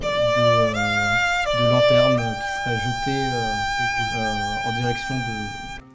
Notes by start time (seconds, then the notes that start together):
0.02 D5
0.74 F5
1.45 D5
2.17 G5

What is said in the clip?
de, euh, de lanterne qui serait jeté euh, cool. en direction de,